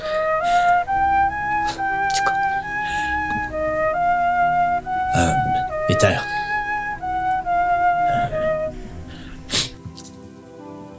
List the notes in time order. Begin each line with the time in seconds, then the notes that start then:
0.00 D#5
0.40 F5
0.86 G5
1.29 G#5
1.77 G5
2.62 G#5
3.49 D#5
3.93 F5
4.83 F#5
5.69 D#5
6.09 G#5
6.99 F#5
7.44 F5
8.29 D#5